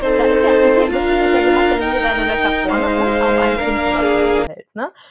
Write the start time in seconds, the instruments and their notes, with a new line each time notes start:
0.00 cello C4, viola D#4, violin A4 C5
0.88 cello D4, viola F4, violin A#4 F5
1.79 viola D#4, cello D#4, violin G5
2.68 cello G#3, violin C5 F5
3.57 cello A#3, viola D4, violin A#4
4.02 violin G#4